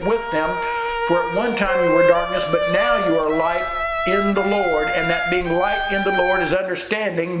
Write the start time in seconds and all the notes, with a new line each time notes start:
0.01 A#4
1.66 C5
2.14 D5
3.29 E5
4.34 F5
5.44 G5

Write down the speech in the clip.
with them. For at one time you were darkness, but now you are light in the Lord, and that being light in the Lord is understanding